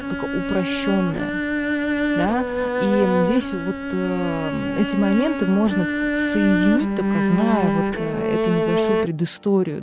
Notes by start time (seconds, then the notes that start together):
0.00 C#4
1.17 D4
2.28 B3
3.40 C#4
5.69 D4
6.79 G3
7.95 A3